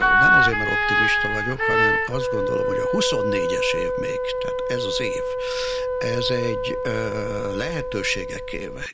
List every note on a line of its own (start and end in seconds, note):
0.00 0.51 F#4
0.51 1.55 G#4
1.58 2.10 A4
2.10 8.86 B4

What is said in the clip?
nem azért, mert optimista vagyok, hanem azt gondolom, hogy a 24-es év még, tehát ez az év, ez egy lehetőségek éve.